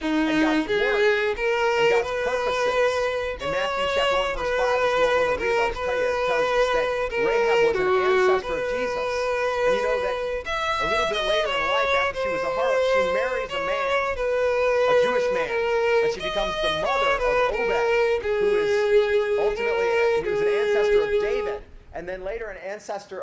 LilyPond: \new Staff \with { instrumentName = "violin" } { \time 4/4 \tempo 4 = 89 dis'4 gis'4 ais'4 b'4~ | b'4 cis''4. b'4. | ais'8 b'2 ais'4 fis'8~ | fis'8 b'2. e''8~ |
e''8 dis''8 cis''4 c''2 | cis''4 b'2 ais'4 | dis''4 cis''8 b'8 ais'4 gis'4~ | gis'4 ais'4 gis'2 | }